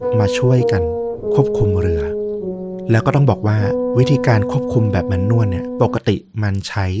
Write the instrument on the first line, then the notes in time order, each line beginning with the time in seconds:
tuba
0.01 B3
0.58 A#3
1.21 G#3
2.40 F#3
3.57 B3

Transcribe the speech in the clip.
มาช่วยกันควบคุมเรือแล้วก็ต้องบอกว่าวิธีการควบคุมแบบแมนนวลเนี่ยปกติมันใช้